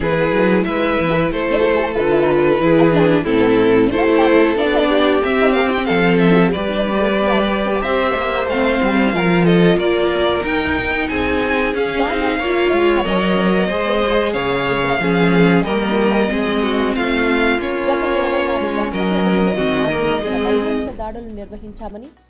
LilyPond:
<<
  \new Staff \with { instrumentName = "violin" } { \time 4/4 \tempo 4 = 92 b'4 e''4 c''4 b'4~ | b'4 a'4 c''4 d''4 | e''8 f''16 g''16 f''8 e''8 d''2 | e''4 f''4. dis''8 d''4 |
g''4 gis''4 f''2 | dis''2 f''2 | dis''2 f''4 cis''4~ | cis''4 dis''2. | }
  \new Staff \with { instrumentName = "violin" } { \time 4/4 gis'4 b'4 a'2 | gis'4 e'4 a'4. g'8~ | g'4 a'4 b'2 | c''2 ais'8 a'8 ais'4~ |
ais'4 gis'2 cis''4~ | cis''4 c''4 cis''4 gis'4 | ais'4 gis'8 fis'8 f'2~ | f'4 ais'4 fis'8 ais'8 gis'4 | }
  \new Staff \with { instrumentName = "viola" } { \time 4/4 e'2. f'4 | e'8 d'8 c'4 e'4 d'4 | c'2 g'2~ | g'4 c'4 f'2 |
dis'2 cis'8 dis'8 f'4 | ais'4 gis'2 cis'4 | ais4 c'2 cis'4~ | cis'2 c'8 ais8 c'4 | }
  \new Staff \with { instrumentName = "cello" } { \time 4/4 e8 fis8 gis8 e8 a4 d4 | e4 a,4 a4 b4 | c'4 f4 g2 | c'8 ais8 a8 g8 f4 ais4 |
dis'4 c'4 cis'8 c'8 ais8 gis8 | fis4 gis4 cis4 f4 | g4 gis4 a4 ais4~ | ais8 gis8 fis4 dis4 gis4 | }
>>